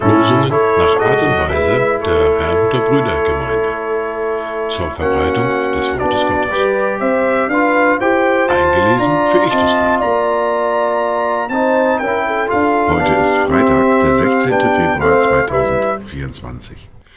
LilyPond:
<<
  \new Staff \with { instrumentName = "trumpet" } { \time 4/4 \tempo 4 = 120 a'4 cis''4 dis''4 e''4 | cis''1~ | cis''2 fis''2 | d''2 e''4 f''4 |
g''4 a''4 ais''4 a''4 | ais''2. a''4 | g''4 f''2 e''4~ | e''8 f''8 g''4 f''4 e''4 | }
  \new Staff \with { instrumentName = "horn" } { \time 4/4 e'4 a'2 b'4 | a'1~ | a'2 fis'2~ | fis'4 b'4 c''4 b'4 |
c''2 d''4 dis''4 | d''2. c''4 | ais'8 a'4. g'2~ | g'2 c''4 b'4 | }
  \new Staff \with { instrumentName = "trombone" } { \time 4/4 cis'4 e'4 fis'4 e'4~ | e'1~ | e'2 cis'2 | d'4 g'2 f'4 |
g'4 f'2.~ | f'2. dis'4 | e'4 f'4 d'4 c'4~ | c'4 d'4 c'4 e'4 | }
  \new Staff \with { instrumentName = "tuba" } { \time 4/4 a,4 a4 gis8 fis8 gis4 | a1~ | a2 ais2 | b4 g4 c'4 d'4 |
e'4 f'4 d'4 c'4 | ais2. c'4 | cis'4 d'4 b4 c'4~ | c'4 b4 a4 g4 | }
>>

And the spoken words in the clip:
Losungen nach Art und Weise der Herrnhuter Brüdergemeinde zur Verbreitung des Wortes Gottes. Eingelesen für Ichtus Radio. Heute ist Freitag, der 16. Februar 2024.